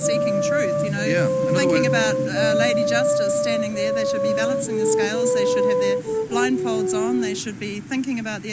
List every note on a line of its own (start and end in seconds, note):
0.00 0.92 D5
0.95 2.33 C5
2.33 3.71 D5
3.71 4.64 C#5
4.65 5.10 A4
5.10 6.03 B4
6.04 6.27 A4
6.29 6.50 G4
6.50 7.42 F#4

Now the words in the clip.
seeking truth. You know, Yeah. Thinking words- about uh, Lady Justice standing there. They should be balancing the scales. They should have their blindfolds on. They should be thinking about the